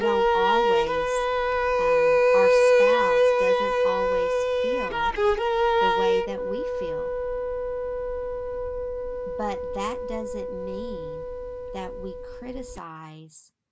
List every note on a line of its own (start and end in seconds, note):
0.00 0.87 A#4
0.87 4.90 B4
4.91 5.13 A#4
5.16 5.37 G#4
5.37 6.25 A#4
6.25 12.74 B4